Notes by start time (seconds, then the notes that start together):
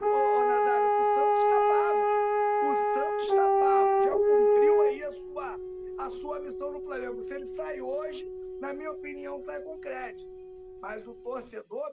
0.01 G#4
3.28 G4
4.13 G#4
4.93 F#4